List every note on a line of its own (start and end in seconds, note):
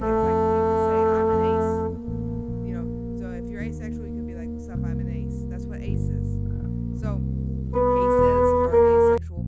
0.00 1.88 A3
1.88 7.68 A#3
7.72 8.69 B3
8.70 9.18 A#3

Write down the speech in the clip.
it's like you could say I'm an ace. You know, so if you're asexual, you can be like, "What's up? I'm an ace." That's what ace is. So aces are asexual